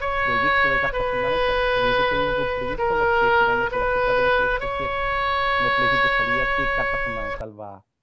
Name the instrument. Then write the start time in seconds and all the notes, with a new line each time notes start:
oboe
0.00 C#5
0.92 B4
2.77 A#4
3.71 B4
4.59 C#5